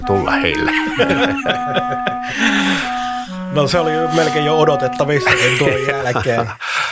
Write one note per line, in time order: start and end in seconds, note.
0.01 0.23 B3
0.23 0.46 C#4
0.49 0.94 D#4
0.94 1.40 C#4
1.40 2.33 B3
2.34 2.80 C#4
2.80 3.26 B3
3.26 3.73 F#3
3.74 5.12 B3
5.12 5.59 F#4
5.59 6.05 G#4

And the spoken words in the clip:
tulla heille. No se oli melkein jo odotettavissakin tuon jälkeen.